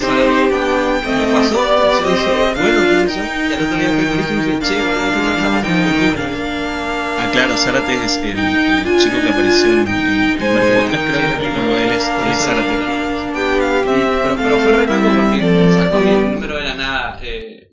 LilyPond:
<<
  \new Staff \with { instrumentName = "violin" } { \time 4/4 \tempo 4 = 117 c''4 g''2 d''4 | dis''4 f''4 g''2~ | g''4 f''2 g''4 | f''1~ |
f''16 g''4 gis''2 g''8.~ | g''16 gis''4 g''4 f''4.~ f''16~ | f''2 g''8 f''8 e''4 | f''4 e''4 d''2 | }
  \new Staff \with { instrumentName = "violin" } { \time 4/4 g'2 dis''4 d''4 | c''4 ais'2.~ | ais'1~ | ais'1~ |
ais'1~ | ais'16 c''4 ais'2~ ais'8.~ | ais'2 g'2 | a'4 e'4 a'4 g'4 | }
  \new Staff \with { instrumentName = "viola" } { \time 4/4 dis'4 d'4 c'4 g'4~ | g'4 f'4 dis'2~ | dis'4 d'2 dis'4 | d'1~ |
d'16 dis'4 f'8 dis'8 f'4 dis'8.~ | dis'2~ dis'16 d'4.~ d'16~ | d'2. c'4~ | c'2. b4 | }
  \new Staff \with { instrumentName = "cello" } { \time 4/4 c'4 b4 a4 b4 | c'4 d'4 dis'4 dis4~ | dis4 ais4 gis8 g8 f8 dis8 | ais1~ |
ais16 dis'4 d'2 dis'8.~ | dis'16 gis4 dis4 ais4.~ ais16~ | ais2 b4 c'4 | a4 g4 f4 g4 | }
>>